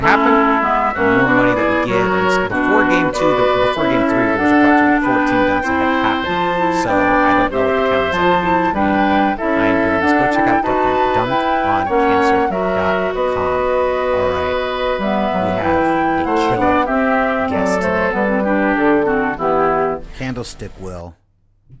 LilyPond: <<
  \new Staff \with { instrumentName = "flute" } { \time 4/4 \tempo 4 = 96 a'4 e''4 d''4 cis''4 | b'4 d''4 e''4 fis''4 | g''2 a''4 g''4 | e''4 a''4 g''4 e''4 |
fis''8 g''8 a''4 g''4 fis''4 | e''4 dis''2. | e''4 g''4 fis''4 e''4 | d''8 c''8 b'4 a'4 g'4 | }
  \new Staff \with { instrumentName = "oboe" } { \time 4/4 e'4. fis'4 gis'8 ais'4 | fis'4 b'4. a'4. | b'4 c''2 d''4 | c''2 b'4 a'4~ |
a'4 b'2 cis''4 | ais'4 b'2.~ | b'2 c''8 d''8 g'4 | a'4. g'4 fis'8 e'4 | }
  \new Staff \with { instrumentName = "clarinet" } { \time 4/4 cis'4 b8 cis'8 d'8 e'8 fis'4 | d'4 fis'4 e'4 d'4~ | d'4 e'4 f'8 e'8 d'4 | g'4 f'8 e'8 d'4 e'4 |
d'8 e'8 fis'4 e'4 cis'4 | fis'1 | b4 e'4. d'8 c'4~ | c'8 a8 b16 c'16 d'4 c'8 b4 | }
  \new Staff \with { instrumentName = "bassoon" } { \time 4/4 a4 gis8 ais8 b4 fis4 | b,4 b4 cis'4 d'4 | b4 c'4 f4 b4 | c'4 f4 g4 cis'4 |
d'4 dis'4 e'4 ais4 | fis4 b2. | g8 fis8 e4 a8 b8 c'4 | fis4 g4 d4 e4 | }
>>